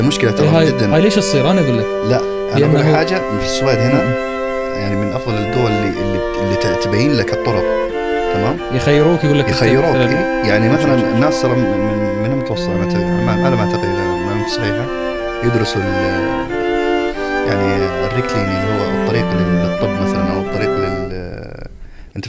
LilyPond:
<<
  \new Staff \with { instrumentName = "violin" } { \time 4/4 \tempo 4 = 91 d''1 | e''1 | f''4 d''2 c''4 | f''4 g''2.~ |
g''2. a''4~ | a''2. g''4~ | g''4 f''4 g''8 f''8 e''4~ | e''4 d''2 e''4 | }
  \new Staff \with { instrumentName = "violin" } { \time 4/4 b'1 | c''1~ | c''4 ais'2 c''8 b'8 | a'4 d''4 c''2~ |
c''1~ | c''2 d''2 | c''8 ais'8 a'4 g'2 | a'2 g'2 | }
  \new Staff \with { instrumentName = "viola" } { \time 4/4 g'1~ | g'1 | f'1~ | f'2 e'2~ |
e'2. f'4~ | f'1 | e'4 f'4 d'4 c'4~ | c'2 b4 g4 | }
  \new Staff \with { instrumentName = "cello" } { \time 4/4 g1 | c'1 | a4 ais2 a4 | d'8 c'8 ais4 c'2~ |
c'2. f4~ | f4 f'8 e'8 d'8 c'8 ais4 | c'4 d'4 b4 c'8 b8 | a8 g8 f4 g4 c4 | }
>>